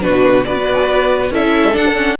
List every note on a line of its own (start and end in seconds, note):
0.00 0.45 B2
0.00 0.43 D4
0.00 0.46 F#4
0.00 0.44 B4
0.44 1.30 B3
0.44 1.31 F#4
0.44 1.32 B4
0.44 1.29 D5
1.30 1.73 C#4
1.30 1.72 E4
1.30 2.16 A4
1.30 1.76 E5
1.72 1.93 D4
1.72 2.16 D4
1.72 2.16 F#5
1.95 2.16 C#4